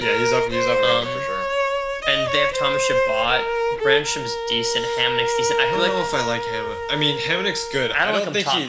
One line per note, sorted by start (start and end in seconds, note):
0.00 0.50 A#4
0.50 1.01 C5
1.02 2.02 C#5
2.02 2.26 D#5
2.26 2.51 C#5
2.51 3.27 C5
3.27 3.77 A#4
3.79 4.03 A4
4.03 8.06 A#4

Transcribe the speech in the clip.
yeah, he's up. He's up and um, for sure. And they have Thomas Chabot. Brännström's decent. Hamonic's decent. I, I don't like know if I like Hamonic. I mean, Hamonic's good. I I don't don't, like think top he.